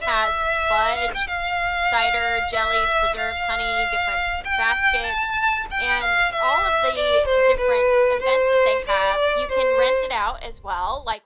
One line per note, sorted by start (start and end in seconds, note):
0.00 0.94 E5
0.94 1.10 F5
1.14 1.27 G5
1.27 2.52 F5
2.52 3.15 E5
3.17 4.43 F5
4.44 5.03 G5
5.03 5.66 A5
5.70 6.00 G5
6.00 6.31 F5
6.31 6.94 E5
6.95 7.25 D5
7.25 7.57 C5
7.57 8.19 B4
8.19 8.82 C5
8.86 9.49 D5
9.49 10.12 C5